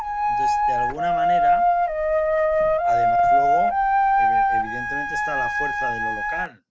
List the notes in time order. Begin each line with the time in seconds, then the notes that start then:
0.00 G#5
0.96 F5
1.87 D#5
2.78 F5
3.70 G5
4.62 G#5